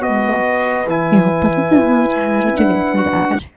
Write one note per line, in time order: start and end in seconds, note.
0.00 0.85 B3
0.00 0.85 F#4
0.00 3.39 B4
0.00 0.87 D#5
0.86 1.70 E3
0.86 2.96 E4
0.86 2.57 G#5
1.74 2.55 E4
2.55 3.39 D4
2.55 3.39 F#5
2.96 3.38 F#4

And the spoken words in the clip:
Mm. Så jag hoppas att du hör det här och du vet vem det är.